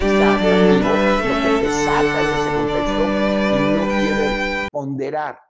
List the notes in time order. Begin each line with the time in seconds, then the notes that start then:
0.00 G3 D4 G4 D5
0.39 F#3 A4
0.81 G3 B4 E5
1.18 A3 C#4 A4
1.61 D3 D4 F#5
2.68 D5
2.86 G3 B4
3.88 G5